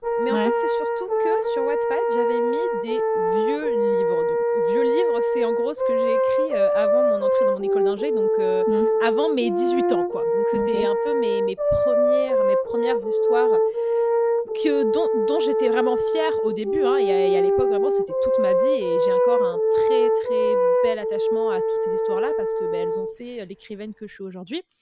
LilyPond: \new Staff \with { instrumentName = "horn" } { \time 4/4 \tempo 4 = 83 ais'4. a'8 ais'2 | a'4 ais'2. | c''4 d''4 c''8 g'8 a'4~ | a'4 f'4 ais'2 |
d''4 c''8 ais'8 a'4 ais'4 | a'2. g'4~ | g'4 c''4 b'4 a'4 | b'4 a'2. | }